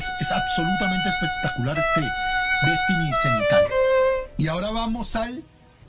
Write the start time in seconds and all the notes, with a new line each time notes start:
0.00 F#5
1.74 E5
2.01 F#5
3.11 E5
3.39 D5
3.69 C5